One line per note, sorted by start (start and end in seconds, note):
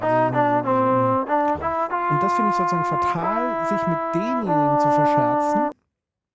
0.01 0.32 D#4
0.32 0.64 D4
0.64 1.26 C4
1.26 1.58 D4
1.61 1.90 E4
1.90 3.17 F4
3.21 4.45 E4
4.45 5.72 D4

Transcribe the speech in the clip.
Also so, so, eine klar. Und das finde ich sozusagen fatal, sich mit denjenigen zu verscherzen,